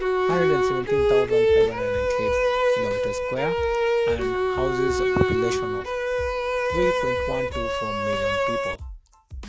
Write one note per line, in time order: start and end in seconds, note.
0.00 0.83 F#4
0.86 1.28 G#4
1.29 1.70 A4
1.70 3.36 B4
3.36 4.18 A#4
4.18 5.84 F#4
5.84 7.51 B4
7.52 8.75 C#5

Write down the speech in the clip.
117,598 kilometers square and houses a population of 3.124 million people.